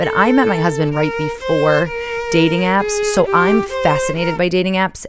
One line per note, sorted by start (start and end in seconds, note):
0.00 0.91 A4
0.91 1.37 A#4
1.40 1.85 C5
1.85 2.77 A#4
2.78 3.24 G#4
3.25 3.69 G4
3.69 4.15 C5
4.16 4.39 A#4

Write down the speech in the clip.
And I met my husband right before dating apps. So I'm fascinated by dating apps.